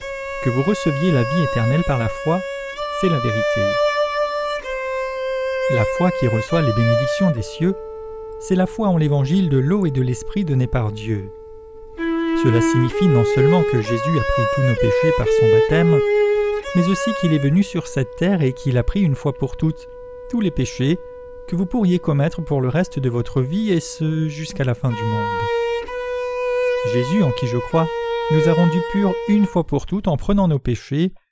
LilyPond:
\new Staff \with { instrumentName = "violin" } { \time 4/4 \tempo 4 = 65 cis''2. d''4~ | d''4 c''2 d''4 | a'1~ | a'4 e'4 gis'4 cis''4 |
b'8 a'8 gis'4 cis''4 b'4~ | b'1~ | b'2. ais'4 | b'2 ais'2 | }